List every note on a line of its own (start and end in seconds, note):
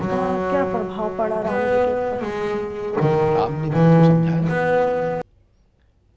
0.00 1.48 F#3
1.48 2.21 B3
2.21 2.96 G#3
3.00 3.73 D#3
3.73 4.48 E3
4.49 5.22 B3